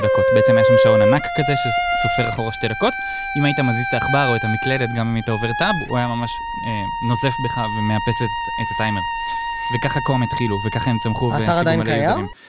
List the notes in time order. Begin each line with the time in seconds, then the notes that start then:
0.00 C5
1.18 F5
2.37 G5
5.29 G#5
5.88 A#5